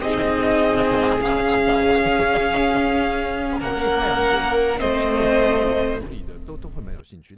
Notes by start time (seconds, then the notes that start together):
0.00 C4 D#4 G#4 D#5
1.19 C#4 F5
3.59 A#3 A#4 F#5
4.78 A3 C4 C5 D#5